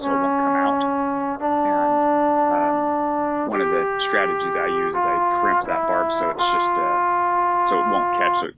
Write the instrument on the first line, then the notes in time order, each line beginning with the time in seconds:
trombone
0.00 C#4
1.39 D4
3.52 G4
4.93 F4
5.64 E4
6.38 F4